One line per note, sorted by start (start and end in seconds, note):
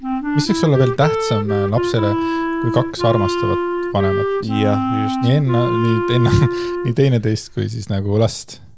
0.00 0.21 C4
0.21 0.45 D4
0.45 0.70 E4
0.71 0.95 G4
0.98 1.45 A4
1.45 1.70 G4
1.73 1.94 F4
1.94 2.93 E4
2.97 3.95 F4
3.95 4.44 G4
4.45 5.44 C4
5.45 6.94 F4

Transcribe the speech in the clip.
mis võiks olla veel tähtsam äh, lapsele kui kaks armastavat vanemat? jah, just. nii enne, nii enne, nii teineteist kui siis nagu last